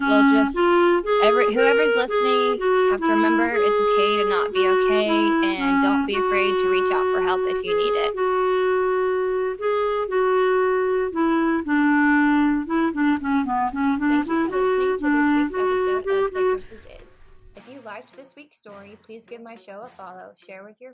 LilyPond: \new Staff \with { instrumentName = "clarinet" } { \time 4/4 \tempo 4 = 116 cis'4 f'4 gis'4 ais'4 | gis'4 fis'8. e'4 gis'4~ gis'16~ | gis'8. fis'4 e'4 cis'4 fis'16~ | fis'2~ fis'8. gis'4 fis'16~ |
fis'2~ fis'8 gis'4 fis'8~ | fis'4. e'4 d'4.~ | d'8 e'8 d'8 cis'8 b8 cis'8 d'8 e'8 | fis'4 d'4 fis'4 g'8 fis'8 | }